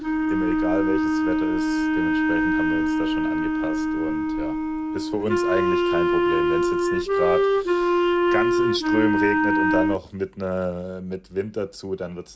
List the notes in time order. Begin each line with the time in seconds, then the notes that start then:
0.00 D#4
5.27 F4
7.05 G4
7.65 F4
8.80 D#4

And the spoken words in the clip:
immer egal, welches Wetter ist. Dementsprechend haben wir uns da schon angepasst und ja, ist für uns eigentlich kein Problem. Wenn es jetzt nicht gerade ganz in Strömen regnet und dann noch mit, ne, mit Wind dazu, dann wird es